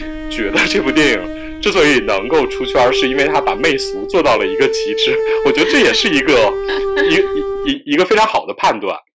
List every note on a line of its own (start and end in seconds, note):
0.00 1.71 D#4
1.73 4.29 G4
4.29 5.98 A4
5.98 7.70 G4